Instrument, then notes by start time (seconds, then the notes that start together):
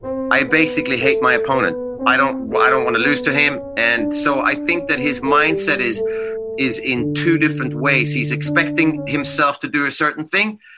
tuba
0.03 C4
0.48 B3
1.00 A3
1.50 B3
1.98 C4
2.50 A3
2.99 B3
3.46 C#4
3.96 D4
4.71 C#4
4.96 B3
5.24 A3
5.47 G3
5.95 A3
6.96 D3
8.45 D4
8.94 C#4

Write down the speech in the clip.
I basically hate my opponent. I don't I don't want to lose to him. And so I think that his mindset is is in two different ways. He's expecting himself to do a certain thing,